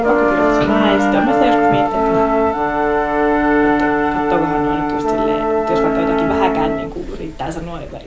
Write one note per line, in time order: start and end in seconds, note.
0.00 0.31 A#3
0.00 1.92 D4
0.00 0.65 F4
0.00 0.66 D5
0.36 0.65 A3
0.65 1.24 G3
0.65 1.25 A#4
0.65 0.97 E5
0.97 1.12 F5
1.13 1.26 G5
1.24 1.87 D3
1.24 6.88 A4
1.24 1.89 F5
1.90 2.53 A3
1.90 2.52 C#4
1.90 2.52 E5
2.52 5.02 D3
2.52 5.65 D4
2.52 5.02 F#5
5.02 6.89 A3
5.02 6.90 E5
5.67 6.92 C#4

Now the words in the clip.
on pakko kirjoittaa se mä. Ja sitten mä sitä joskus miettinyt, että no, että kattookohan nuo nyt just silleen, että jos vaikka jotakin vähäkään niin kuin yrittää sanoa